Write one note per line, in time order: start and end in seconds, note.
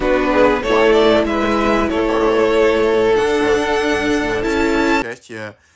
0.00 0.62 B3
0.00 0.61 D4
0.00 0.29 F#4
0.00 0.62 B4
0.32 0.62 G#4
0.62 1.24 A3
0.62 3.15 E4
0.62 1.25 A4
0.62 0.91 C#5
0.91 1.23 D5
1.24 1.88 G#3
1.24 1.89 B4
1.24 1.89 E5
1.89 3.17 A3
1.89 5.02 A4
1.89 3.15 C#5
3.15 4.41 D4
3.15 4.44 D4
3.15 4.42 F#5
4.42 5.02 C#4
4.42 5.02 E4
4.42 5.02 A5